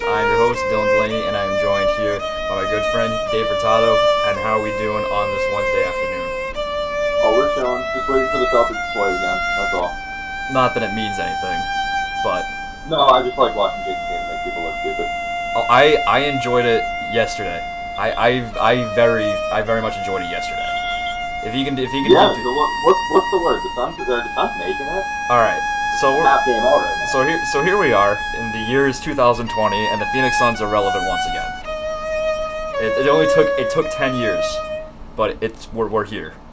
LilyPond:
\new Staff \with { instrumentName = "violin" } { \time 4/4 \tempo 4 = 55 ais'8 c''8 d''4 dis''4 d''4 | c''2 d''4 e''4 | f''4 g''2. | f''1~ |
f''4 dis''4 f''2 | ais''2 gis''2~ | gis''2. ais''8 gis''8 | fis''4 dis''4 cis''4 dis''4 | }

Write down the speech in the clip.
I am your host, Dylan Delaney, and I am joined here by my good friend, Dave Furtado. And how are we doing on this Wednesday afternoon? Oh, we're chilling. Just waiting for the Celtics to play again. That's all. Not that it means anything, but No, I just like watching Jayson Tatum make people look stupid. oh, I I enjoyed it yesterday. I I, I very I very much enjoyed it yesterday. If you can if you can Yeah. do- So what, what, what's the word? The Suns? Their defense making it. all right. So we're Half game out right now. So here, so here we are in the year is 2020, and the Phoenix Suns are relevant once again. It, it only took it took 10 years, but it's we're, we're here.